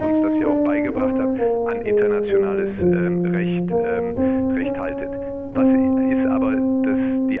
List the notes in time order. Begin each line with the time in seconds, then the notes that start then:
0.00 D#4
0.44 D4
0.95 C4
1.38 A#3
1.84 G#3
2.28 G3
2.80 F3
3.69 A#3
4.16 C4
4.62 C#4
5.54 C4